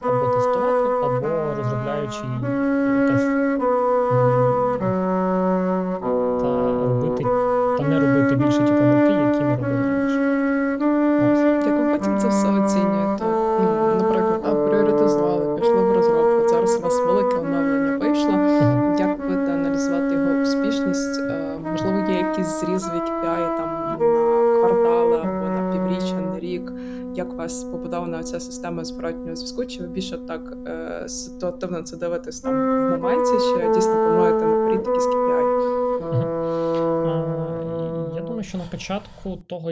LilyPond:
\new Staff \with { instrumentName = "bassoon" } { \time 4/4 \tempo 4 = 50 b4 gis4 cis'4 b4 | fis4 b,4 b8 cis'8 d'4 | cis'4 d'4 g4 a4 | d4 ais4 b8 cis'8 d'4 |
cis'2 dis'4 e'4 | ais4 fis4 b2~ | b2. c'8 b8 | a4 b4 e2 | }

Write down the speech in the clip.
або тестувати, або розробляючи та та робити, та не робити більше ті помилки, які ми робили раніше. Ось. Як ви потім це все оцінюєте? Ну, Наприклад, та, пріоритизували, пішли в розробку. Зараз у вас велике оновлення вийшло. Uh-huh. Як ви будете аналізувати його успішність? Е, можливо, є якісь зрізові KPI там на квартали або на півріччя, на рік. Як у вас побудована ця система зворотнього зв'язку? Чи ви більше так е, ситуативно це дивитесь там в моменті, чи дійсно плануєте наперед якісь KPI? Угу. Я думаю, що на початку того,